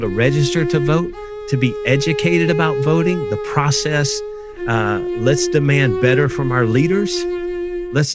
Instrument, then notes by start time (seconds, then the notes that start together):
viola
0.02 F4
1.12 G#4
4.56 F4
5.69 F#4
6.28 F4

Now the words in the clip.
to register to vote, to be educated about voting, the process. Uh, let's demand better from our leaders. Let's